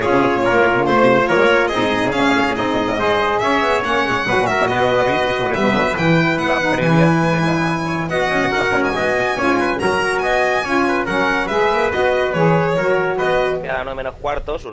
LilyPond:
<<
  \new Staff \with { instrumentName = "violin" } { \time 4/4 \tempo 4 = 141 cis''2 c''4 cis''4 | dis''4 f''4 dis''2 | e''4 fis''4. e''8 dis''4~ | dis''4 e''4 g''4 fis''4 |
gis''2. fis''4~ | fis''8. gis''2~ gis''16 ais''4 | gis''2 fis''4 e''4 | dis''4 cis''2 dis''4 | }
  \new Staff \with { instrumentName = "trumpet" } { \time 4/4 gis'4 ais'4 c''4 ais'4 | gis'2. c''4 | cis''2 b'8 ais'8 b'4~ | b'1~ |
b'2~ b'8 cis''8 dis''4 | ais'4 dis''4 cis''8 b'8 ais'4 | dis''4 cis''8 b'8 ais'4 b'4~ | b'2 ais'4 b'4 | }
  \new Staff \with { instrumentName = "saxophone" } { \time 4/4 f'1 | dis'4 cis'4 dis'4 gis'4~ | gis'4 cis'4 fis'2~ | fis'4 b4 e'4. dis'8 |
e'2. fis'4~ | fis'2 f'4 fis'4~ | fis'4 f'4 cis'4 gis'4 | fis'4 gis'4 fis'2 | }
  \new Staff \with { instrumentName = "double bass" } { \time 4/4 cis'4 ais4 a4 ais4 | c'4 cis'4 c'4 gis4 | cis'8 b8 ais8 gis8 fis4 b4~ | b4 g8 fis8 e4 b4 |
e2. b8 cis'8 | dis'8 cis'8 b4 cis'4 fis4 | b4 cis'4 fis4 gis8 ais8 | b4 e4 fis4 b4 | }
>>